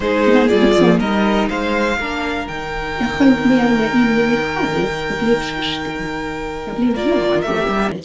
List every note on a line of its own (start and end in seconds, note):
0.00 0.48 G#3
0.00 0.49 D#4
0.00 0.99 G#4
0.00 0.48 C5
0.48 0.76 G3
0.48 0.98 F4
0.48 0.97 D5
0.77 0.99 F3
0.98 1.49 G3
0.98 1.97 D#4
0.98 1.48 A#4
0.98 1.48 D#5
1.48 1.98 G#3
1.48 1.98 C5
1.48 2.47 F5
1.98 2.47 A#3
1.98 2.49 D4
1.98 7.92 A#4
2.47 6.93 D#3
2.47 6.95 D#4
2.47 6.93 G5
6.93 7.42 A#3
6.93 7.45 F4
6.93 7.42 D5
7.42 7.67 A3
7.42 7.92 G4
7.42 7.91 E5
7.67 7.92 G3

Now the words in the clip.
det var liksom... Jag sjönk mer och mer in i mig själv och blev Kerstin. Jag blev jag med det där.